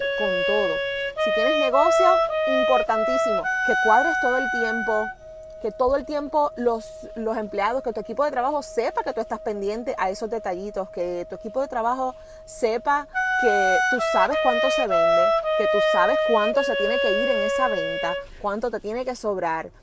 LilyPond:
\new Staff \with { instrumentName = "clarinet" } { \time 4/4 \tempo 4 = 105 cis''2 dis''4 e''4 | dis''4 e''4 fis''2~ | fis''4 dis''2.~ | dis''1~ |
dis''1~ | dis''2. fis''4~ | fis''8 e''8 dis''4 e''4 dis''4~ | dis''4 cis''2. | }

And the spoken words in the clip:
con todo. Si tienes negocio, importantísimo, que cuadres todo el tiempo, que todo el tiempo los, los, empleados, que tu equipo de trabajo sepa que tú estás pendiente a esos detallitos, que tu equipo de trabajo sepa que tú sabes cuánto se vende, que tú sabes cuánto se tiene que ir en esa venta, cuánto te tiene que sobrar.